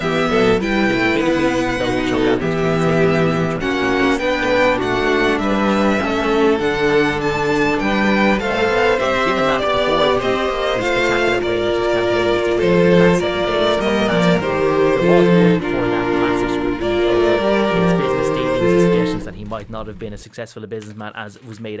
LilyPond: <<
  \new Staff \with { instrumentName = "violin" } { \time 4/4 \tempo 4 = 100 e''4 g''4 fis''2 | e''2 fis''4 g''4 | fis''4 e''2 fis''4 | a''4 g''4 f''4 e''4 |
d''4 dis''4 f''4 d''4~ | d''4 c''4 d''4 dis''8 d''8 | c''2 ais'2 | d''2 c''2 | }
  \new Staff \with { instrumentName = "violin" } { \time 4/4 g'8 a'8 b'2~ b'8 a'8 | g'2 fis'4 b'4 | fis'4 b'4 a'2~ | a'4 b'4 c''2 |
d''4 c''2 ais'4~ | ais'4 a'4 ais'2~ | ais'4 a'4 f'2 | ais'2. a'4 | }
  \new Staff \with { instrumentName = "viola" } { \time 4/4 b4 e'2 dis'4 | b2 cis'4 d'4~ | d'2 cis'4 d'4~ | d'2 a'4 g'4~ |
g'2 f'2~ | f'2. ais4 | g'4 f'8 dis'8 d'2 | f'4 g'2 f'8 dis'8 | }
  \new Staff \with { instrumentName = "cello" } { \time 4/4 e8 fis8 g8 a8 b4 b,4 | e2 ais4 b4 | a4 g4 a4 d4~ | d4 g4 a8 b8 c'4 |
b4 c'8 ais8 a4 ais4~ | ais4 f4 ais8 a8 g8 f8 | dis4 f4 ais,2 | ais8 a8 g8 f8 dis4 f4 | }
>>